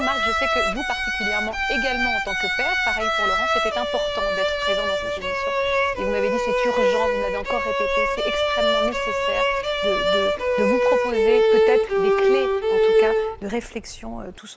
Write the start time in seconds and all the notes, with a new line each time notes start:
0.00 E5
0.76 F#5
1.52 G5
2.26 F#5
2.99 E5
3.71 D5
5.21 C#5
5.95 B4
7.44 C#5
8.17 D5
8.91 C#5
9.63 D5
10.39 B4
11.12 A4
11.89 G4
12.61 A4